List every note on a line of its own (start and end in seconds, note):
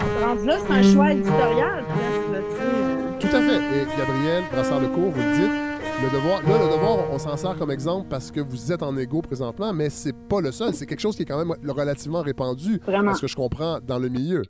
0.00 0.65 G#3
0.65 1.28 G3
1.28 1.93 D#3
1.93 2.57 G#3
2.57 3.21 C4
3.23 3.86 D4
3.86 4.50 D#4
4.50 5.15 C4
5.16 5.80 D4
5.81 6.44 D#4
6.44 7.72 D#3
7.72 14.17 A#3